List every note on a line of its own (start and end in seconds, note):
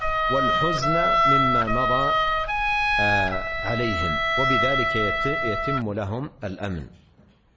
0.00 0.81 D#5
0.81 1.64 E5
1.66 2.47 D#5
2.47 3.31 G#5
3.31 5.81 E5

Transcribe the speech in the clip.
والحزن مما مضى عليهم وبذلك يتم لهم الأمن.